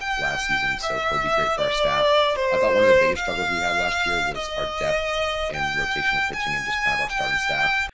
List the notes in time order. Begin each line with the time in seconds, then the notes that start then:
0.00 G5
0.82 E5
1.57 D5
2.35 C5
3.15 F5
4.34 D#5
5.53 G5
6.33 G#5
7.09 G5